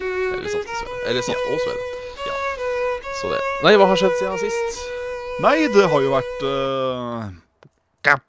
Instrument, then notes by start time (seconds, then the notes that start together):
violin
0.00 F#4
0.43 G#4
0.66 A#4
0.85 B4
2.16 C#5
2.57 B4
3.02 C#5
3.66 B4
4.30 A#4
4.75 B4